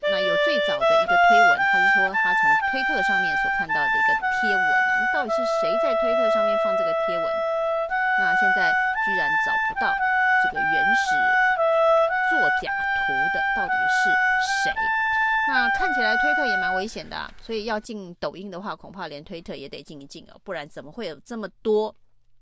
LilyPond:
\new Staff \with { instrumentName = "clarinet" } { \time 4/4 \tempo 4 = 114 d''4. e''8 f''4 g''4 | a''4 g''2 a''4 | fis''2 e''2~ | e''2. fis''4~ |
fis''4 a''4. g''8 fis''4 | g''4 fis''4 e''4 fis''4 | g''2 fis''4. g''8 | a''4. g''8 fis''2 | }